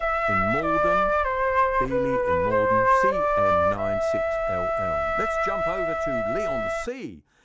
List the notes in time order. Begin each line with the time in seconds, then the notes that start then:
0.00 E5
0.62 D5
1.23 C5
1.89 B4
2.50 C5
3.11 D5
3.76 E5